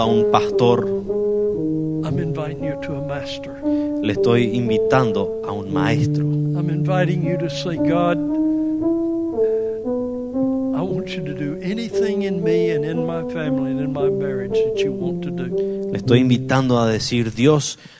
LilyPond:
\new Staff \with { instrumentName = "tuba" } { \time 4/4 \tempo 4 = 116 gis4 g4 gis4 dis4 | cis4 cis'2 d'4 | g4 a2 d4~ | d2 cis'4 d'4 |
dis'4 e'4 a4 b4 | c'4 fis2 g4 | a4 b4 c'4 g4 | a8 g8 f4 g4 c4 | }